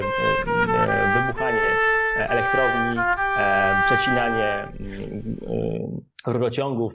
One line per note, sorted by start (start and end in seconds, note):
0.00 0.45 C5
0.46 0.66 A#4
0.66 0.87 A4
0.87 1.32 G4
1.36 2.27 A4
2.27 2.95 G4
2.95 3.16 F4
3.16 4.74 G4